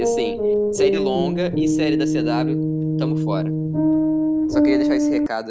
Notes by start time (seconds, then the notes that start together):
0.00 A#3
0.37 G#3
0.76 G3
1.14 F3
1.53 D#3
3.74 D#4
4.52 D4